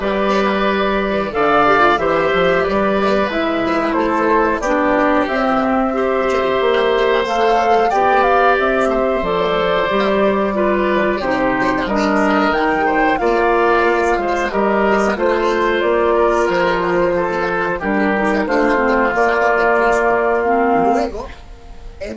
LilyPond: <<
  \new Staff \with { instrumentName = "flute" } { \time 4/4 \tempo 4 = 91 d''2 f''4 e''4 | d''4 e''4 c''4 d''4 | e''2. f''4 | g''8 f''8 e''4 d''2~ |
d''4 c''4 dis''4 g''4 | f''2 dis''4 c''4 | d''4 c''2 ais'4 | c''4 d''2 f''4 | }
  \new Staff \with { instrumentName = "oboe" } { \time 4/4 b'2 d''4 c''4 | b'2 a'4 g'4~ | g'4 c''2. | d''4. c''2~ c''8 |
b'4 g'4 ais'4. c''8 | d''4. c''8 ais'4 c''4~ | c''8 ais'4. a'4 g'4 | f'1 | }
  \new Staff \with { instrumentName = "clarinet" } { \time 4/4 g'2 a'8 g'16 f'16 g'4~ | g'4 e'2 d'4 | c'4 g'2 a'4 | g'2 a'4 g'4 |
f'4 dis'4 d'4 dis'4 | f'2 g'4 f'4~ | f'2. d'8 dis'8 | d'8 c'8 ais2 c'4 | }
  \new Staff \with { instrumentName = "bassoon" } { \time 4/4 g2 d4 e8 f8 | g4 gis4 a4 b4 | c'2 ais4 a4 | b4 c'4 f4 g4~ |
g4 c4 g4 dis4 | ais4. gis8 g4 a4 | ais4 f2 g4 | a4 ais2. | }
>>